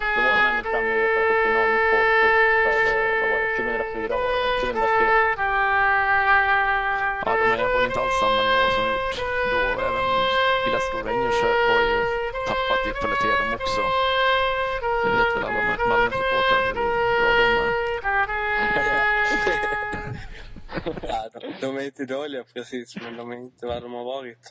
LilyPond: \new Staff \with { instrumentName = "oboe" } { \time 4/4 \tempo 4 = 95 gis'4 a'2.~ | a'2~ a'8 b'4 a'8~ | a'8 g'2. a'8 | b'8 c''2 b'4 c''8~ |
c''4. ais'2 c''8~ | c''8 cis''4 c''2 ais'8~ | ais'8 gis'8 ais'8 c''4 ais'4.~ | ais'8 g'8 gis'2. | }